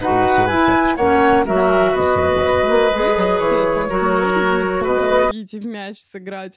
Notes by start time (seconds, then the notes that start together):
0.00 D#4 F#4 B4 F#5
0.46 E4 G#5
0.96 A#3 C#4 C#5 F#5
1.45 F#3 F#4 A#4 E5
1.91 B3 B4 D#5
2.69 A#3
2.91 G#3 G#4
3.16 F#3
3.39 E3 C#5
3.89 F#3 F#4 A#4
4.83 B2 B4 D#5
5.07 B3